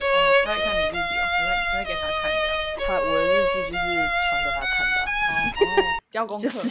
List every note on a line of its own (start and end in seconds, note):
0.00 0.45 C#5
0.45 0.91 D#5
0.93 1.84 F5
1.84 2.77 D#5
2.78 3.70 C#5
3.73 4.61 F5
4.61 5.06 F#5
5.06 5.52 G#5
5.55 5.99 A#5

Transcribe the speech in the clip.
哦，他会看你日历哦，你会你会给他看这样。他我的日记就是传给他看的哦哦，交功课